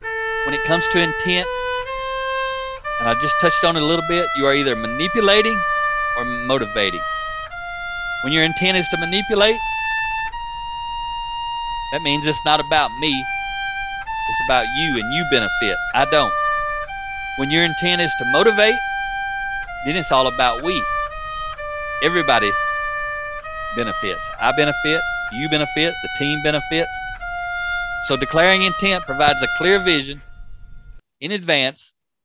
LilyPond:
\new Staff \with { instrumentName = "oboe" } { \time 4/4 \tempo 4 = 64 a'4. b'8 c''4 d''4 | e''4 d''2 dis''4 | f''4 g''4 a''4 ais''4~ | ais''2 g''4 a''8 g''8 |
f''4 d''4 g''2~ | g''4 f''8 dis''8 d''8 dis''8 d''4~ | d''4 dis''4 f''4 fis''4~ | fis''4 f''4 dis''4 f''4 | }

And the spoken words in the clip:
when it comes to intent, and I just touched on it a little bit, you are either manipulating or motivating. When your intent is to manipulate, that means it's not about me. It's about you and you benefit. I don't. When your intent is to motivate, then it's all about we. Everybody benefits. I benefit, you benefit, the team benefits. So declaring intent provides a clear vision in advance